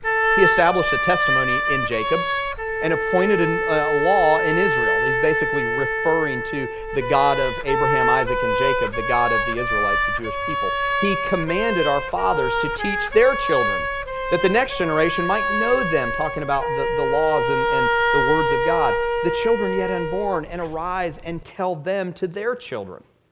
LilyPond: \new Staff \with { instrumentName = "oboe" } { \time 4/4 \tempo 4 = 94 a'4 d''2 cis''4 | a'1~ | a'2. b'4 | a'4 b'4 cis''4 d''4 |
cis''2 c''4 ais'4 | gis'8 cis''4. c''4 cis''4~ | cis''2 ais'2~ | ais'1 | }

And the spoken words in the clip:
He established a testimony in Jacob and appointed a, law in Israel. He's basically referring to the God of Abraham, Isaac, and Jacob, the God of the Israelites, the Jewish people. He commanded our fathers to teach their children that the next generation might know them, talking about the, the laws and, and the words of God. The children yet unborn, and arise and tell them to their children.